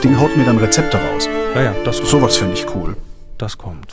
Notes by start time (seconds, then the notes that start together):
0.00 C#4 E4 A4
0.07 A5
0.57 D4 F5
0.88 D4
1.14 A3 E5
1.45 C#4
1.72 D3 F4 D5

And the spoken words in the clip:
Ding haut mir dann Rezepte raus. Naja, das kommt. Sowas fände ich cool das kommt.